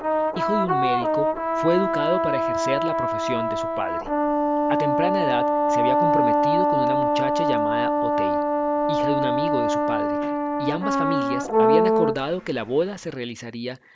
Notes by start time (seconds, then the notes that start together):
0.00 D#4
0.35 E4
0.68 F#4
1.02 D#4
1.35 E4
4.06 D4
10.80 C#4
11.48 A3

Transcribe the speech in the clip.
Hijo de un médico, fue educado para ejercer la profesión de su padre. A temprana edad se había comprometido con una muchacha llamada Otei, hija de un amigo de su padre, y ambas familias habían acordado que la boda se realizaría